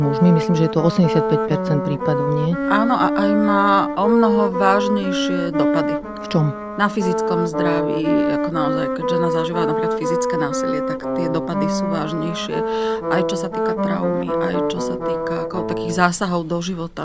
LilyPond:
\new Staff \with { instrumentName = "bassoon" } { \time 4/4 \tempo 4 = 120 a4. gis8 a4 fis4 | b4 cis'4 d'2 | ais4 b4 cis'4 d'4 | gis2 a4 d4 |
d'4 c'4 b4 a4 | b4 c'4 c4 g4 | gis4 a4 e4 a8 g8 | f8 e8 d8 b,8 e4 a,4 | }